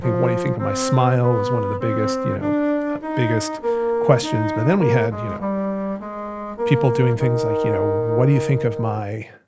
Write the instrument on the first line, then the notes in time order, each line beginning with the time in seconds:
bassoon
0.01 F3
0.58 C4
1.22 B3
1.79 C4
2.39 D4
3.01 D#4
3.62 A#3
4.22 D#4
4.79 A#3
5.10 G#3
5.39 G3
5.99 G#3
6.56 A#3
7.17 D#3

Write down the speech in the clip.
think, "What do you think of my smile?" was one of the biggest, you know, uh, biggest questions. But then we had, you know, people doing things like, you know, "What do you think of my?"